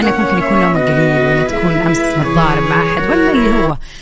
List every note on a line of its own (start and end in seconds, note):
0.00 0.74 A#3
0.00 0.75 C#4
0.00 0.76 C#5
0.00 0.38 F#5
0.40 0.74 E5
0.74 1.49 B3
0.74 1.46 F#4
0.74 2.98 B4
0.74 1.48 D#5
1.46 2.23 G#3
1.46 2.20 E4
1.46 2.23 E5
2.23 2.96 E3
2.23 2.96 G#4
2.23 3.71 C#5
2.96 3.71 F#3
2.96 3.33 F#4
2.96 3.71 A#4
3.34 3.71 E4